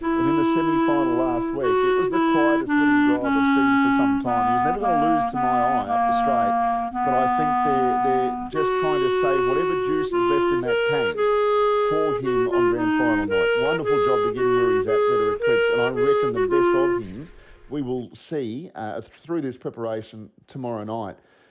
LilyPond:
\new Staff \with { instrumentName = "clarinet" } { \time 4/4 \tempo 4 = 113 e'2. fis'4 | e'4 d'4 cis'2 | b4 ais4 b4 ais4~ | ais4 b2. |
fis'2. f'4 | ais'4 gis'2 fis'8 f'8 | dis'4 ais'4 gis'4 fis'4 | gis'4 ais'4 gis'8. fis'16 f'4 | }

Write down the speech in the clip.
And in the semi-final last week, it was the quietest winning drive I've seen for some time. He was never going to lose to my eye up the straight, but I think they're they're just trying to save whatever juice is left in that tank for him on grand final night. Wonderful job to get him where he's at, better eclipse, and I reckon the best of him we will see uh, through this preparation tomorrow night.